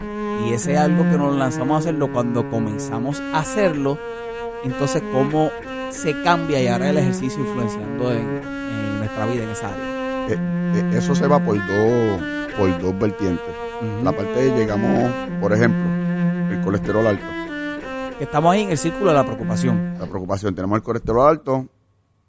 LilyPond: \new Staff \with { instrumentName = "cello" } { \time 4/4 \tempo 4 = 96 gis4 f4 dis4 cis4~ | cis4 cis'8 c'8 ais4. c'8 | gis8 ais8 c'8 cis'4 fis4 gis8~ | gis8 cis4 cis'4 c'8 ais8 c'8~ |
c'8 f2 f'8 e'8 d'8 | c'8 ais2 a4 g8 | c'8 f2~ f8 f'8 e'8 | d'8 c'8 ais4 c'4 f4 | }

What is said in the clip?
y ese algo que nos lanzamos a hacerlo cuando comenzamos a hacerlo, entonces cómo se cambia y ahora el ejercicio influenciando en, en nuestra vida en esa área. Eh, eh, eso se va por dos, por dos vertientes. La parte de llegamos, por ejemplo, el colesterol alto. Que estamos ahí en el círculo de la preocupación. La preocupación, tenemos el colesterol alto,